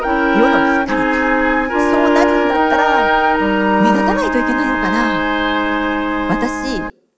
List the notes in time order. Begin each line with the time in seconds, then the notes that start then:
0.00 C#4 E4 A#4 G5
0.84 C4 D#4 G#4 G#5
1.68 D4 F4 A#4
2.51 D#4 G5
3.34 G3 A#5
4.20 G#3 C5 G#5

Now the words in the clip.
世の光か。そうなるんだったら目立たないといけないのかな。私